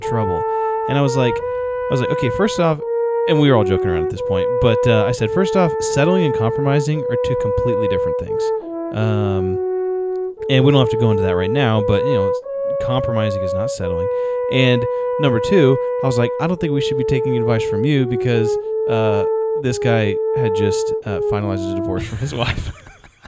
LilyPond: \new Staff \with { instrumentName = "horn" } { \time 4/4 \tempo 4 = 87 a'4. ais'8 b'2 | ais'4 fis'4 b'4. a'8~ | a'2 b'2 | a'8 e'8 fis'2 a'4~ |
a'4 b'4 cis''2 | b'1 | a'2 fis'8 gis'8 a'4~ | a'8 gis'8 a'4. gis'8 e'4 | }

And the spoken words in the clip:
trouble. And I was like I was like, Okay, first off and we were all joking around at this point, but uh, I said, first off, settling and compromising are two completely different things. Um, and we don't have to go into that right now, but you know, compromising is not settling. And number two, I was like, I don't think we should be taking advice from you because uh, this guy had just uh, finalized a divorce from his wife.